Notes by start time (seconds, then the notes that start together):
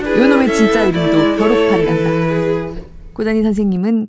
0.00 D4 G#4 B4
0.06 E4
0.45 C#4 A4 E5
0.70 B3
0.91 A3 E4 D5
1.15 G#3
1.36 A3 A4 C#5
1.84 E3 B4
2.28 G#4